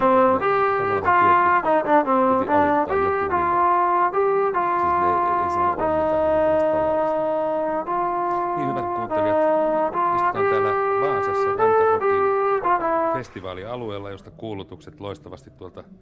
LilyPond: \new Staff \with { instrumentName = "trombone" } { \time 4/4 \tempo 4 = 145 c'4 g'4. f'4. | dis'8 d'8 c'4 d'4 g'4 | f'2 g'4 f'4~ | f'2 dis'2~ |
dis'2. f'4~ | f'2 dis'2 | f'4 g'2. | a'4 g'4. f'8 e'4 | }